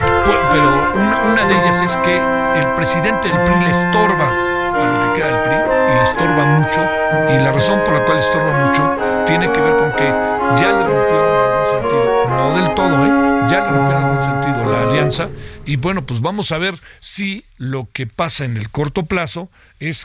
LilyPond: <<
  \new Staff \with { instrumentName = "clarinet" } { \time 4/4 \tempo 4 = 127 f''2 g''4 a''4 | g''2. a''4~ | a''2 f''4 g''4 | a''4 gis''4 g''2 |
gis''2. fis''4~ | fis''2 f''4 dis''4~ | dis''4 cis''4 dis''4 f''4~ | f''2. dis''4 | }
  \new Staff \with { instrumentName = "flute" } { \time 4/4 c''4. b'16 c''2~ c''16~ | c''1~ | c''2 ais'2 | c''4 ais'2. |
c''2 cis''4 gis'4 | ais'4 gis'4. ais'8 c''4~ | c''4 ais'4 gis'2~ | gis'2.~ gis'8 fis'8 | }
  \new Staff \with { instrumentName = "trombone" } { \time 4/4 a'8 g'8 f'4 e'4 f'4 | e'2. f'4~ | f'2. dis'4~ | dis'4 f'4 dis'2~ |
dis'2 f'4 dis'4 | cis'4 dis'4 f'8 g'8 gis'4~ | gis'4 f'8 fis'8 f'8 dis'8 cis'4~ | cis'2. c'4 | }
  \new Staff \with { instrumentName = "double bass" } { \time 4/4 f'8 e'8 d'4 c'8 ais8 g16 f8. | c'2. f4~ | f4 f'4 d'4 dis'4 | c'4 d'4 dis'4 dis4 |
gis2 cis'4 c'4 | ais4 c'4 cis'4 gis4~ | gis4 ais4 c'4 cis'4~ | cis'4 cis2 gis4 | }
>>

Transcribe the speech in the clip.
pero una, una de ellas es que el presidente del PRI le estorba a lo que queda del PRI y le estorba mucho y la razón por la cual le estorba mucho tiene que ver con que ya le rompió en algún sentido, no del todo, ¿eh? ya le rompió en algún sentido la alianza y bueno, pues vamos a ver si lo que pasa en el corto plazo es